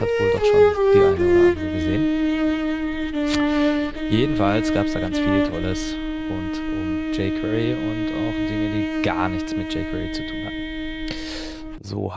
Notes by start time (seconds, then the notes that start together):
0.00 A#4
0.37 G#4
0.74 G4
1.17 F4
1.55 D#4
3.13 D4
3.95 D#4
5.11 D4
5.51 D#4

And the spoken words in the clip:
hat wohl doch schon die eine oder andere gesehen. Jedenfalls gab es da ganz viel Tolles rund um jQuery und auch Dinge, die gar nichts mit jQuery zu tun hatten. So